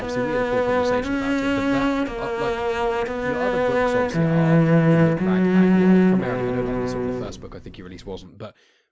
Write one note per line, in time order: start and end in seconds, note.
0.00 1.03 B3
1.03 2.06 C#4
2.06 3.06 A#3
3.06 4.10 B3
4.13 5.16 E3
5.19 6.19 F#3
6.19 7.23 B2